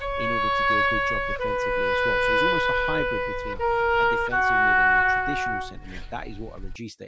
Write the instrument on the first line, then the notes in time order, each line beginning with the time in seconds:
oboe
0.00 C#5
1.39 B4
3.59 A#4
4.30 F#4